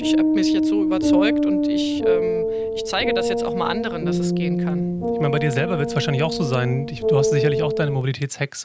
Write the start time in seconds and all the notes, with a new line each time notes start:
0.00 D#4
1.01 D4
1.99 A3
3.02 A#3
4.01 F3
5.00 A#3
7.00 A3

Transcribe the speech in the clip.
ich habe mich jetzt so überzeugt und ich, ähm, ich zeige das jetzt auch mal anderen, dass es gehen kann. Ich meine, bei dir selber wird es wahrscheinlich auch so sein. Du hast sicherlich auch deine Mobilitätshacks